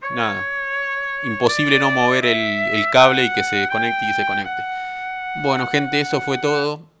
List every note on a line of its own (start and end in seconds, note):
0.02 1.47 C#5
1.47 2.21 D5
2.21 2.95 E5
2.98 3.70 F#5
3.70 4.44 G5
4.44 6.67 F#5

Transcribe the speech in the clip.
nada, imposible no mover el, cable y que se conecte y se conecte. Bueno gente, eso fue todo.